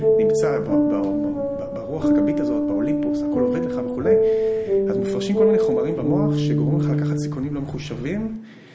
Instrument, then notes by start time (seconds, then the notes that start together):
tuba
0.00 A3
0.68 D4
1.32 C#4
2.01 D4
3.33 B3
4.03 A3
4.66 G3
5.33 A3
6.01 D3